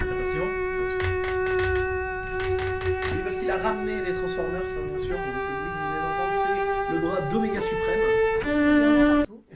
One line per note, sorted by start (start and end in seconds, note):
0.00 5.11 F#4
5.11 7.57 G4
7.59 8.41 A4
8.44 9.25 D4